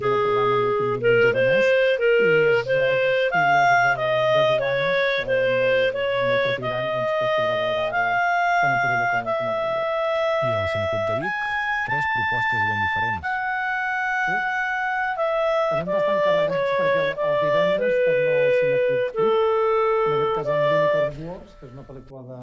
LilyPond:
\new Staff \with { instrumentName = "clarinet" } { \time 4/4 \tempo 4 = 91 gis'4. ais'8 c''4 ais'4 | c''4 f''4 dis''4 cis''4 | c''4 cis''4 dis''2 | f''2 e''2~ |
e''4 gis''4 a''2 | fis''2. e''4 | d''4 cis''4 d''4 b'4~ | b'4 a'2 d''4 | }